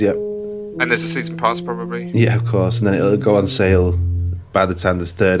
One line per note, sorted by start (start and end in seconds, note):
0.00 0.73 G#3
0.73 1.45 E3
1.45 2.18 F3
2.18 2.90 A#2
2.90 3.64 C3
3.64 4.37 F2